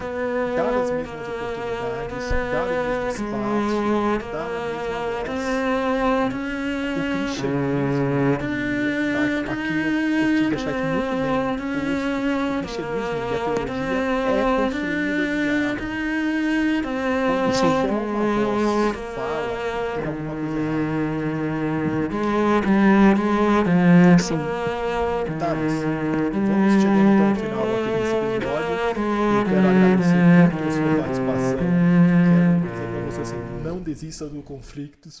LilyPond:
\new Staff \with { instrumentName = "cello" } { \time 4/4 \tempo 4 = 57 b4 ais4 b4 gis4 | ais4 c'4 cis'4 cis4 | d'4 dis'4 c'4 cis'4 | ais4 c'4 d'4 dis'4 |
c'4 gis4 ais4 dis4~ | dis4 gis8 g8 gis8 f8 ais4 | dis4 g4 a4 ais8 gis8 | fis8 f8 dis8 c8 f4 ais,4 | }